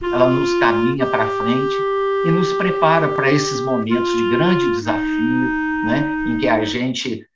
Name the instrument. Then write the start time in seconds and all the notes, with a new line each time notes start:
clarinet
0.01 F4
0.97 G4
3.88 F4
4.82 D#4